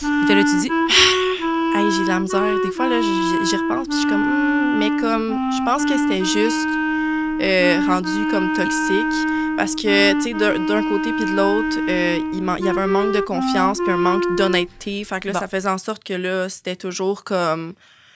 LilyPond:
\new Staff \with { instrumentName = "clarinet" } { \time 4/4 \tempo 4 = 131 d'4. e'8 fis'4 e'4~ | e'4 fis'4 e'2~ | e'8 d'2. c'8~ | c'8 d'4 dis'2~ dis'8~ |
dis'8 d'4 dis'2~ dis'8~ | dis'4. d'4 dis'4.~ | dis'2.~ dis'8 f'8 | g'4 c'4 f'2 | }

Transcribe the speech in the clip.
Il te l'a-tu dit? hey, j'ai de la misère. Des fois, là, j'y repense, puis je suis comme... Hmm, mais comme, je pense que c'était juste euh, rendu comme toxique. Parce que, tu sais, d'un côté puis de l'autre, euh, il, y avait un manque de confiance puis un manque d'honnêteté. Fait que là, ça faisait en sorte que là, c'était toujours comme